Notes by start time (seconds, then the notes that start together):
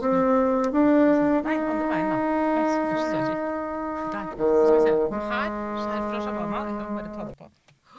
0.00 C4
0.72 D4
1.43 D#4
4.37 D#3
5.10 G#3